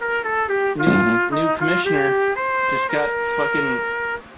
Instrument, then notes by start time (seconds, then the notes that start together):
trumpet
0.00 A#4
0.24 A4
0.49 G4
0.78 F4
1.31 D#4
1.60 F4
1.85 G4
2.35 C5
2.88 A#4